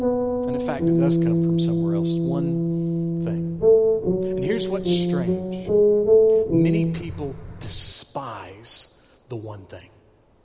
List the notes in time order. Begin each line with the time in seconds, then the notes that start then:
0.00 B3
0.79 E3
3.61 A3
4.05 F#3
4.84 F3
5.25 F#3
5.67 G#3
6.05 A3
6.50 E3